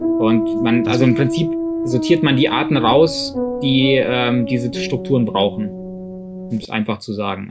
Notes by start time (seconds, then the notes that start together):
0.00 E4
1.89 D#4
2.87 C#4
3.34 B3
3.78 C#4
4.72 F#3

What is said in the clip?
Und man, also im Prinzip sortiert man die Arten raus, die ähm, diese Strukturen brauchen. Um es einfach zu sagen.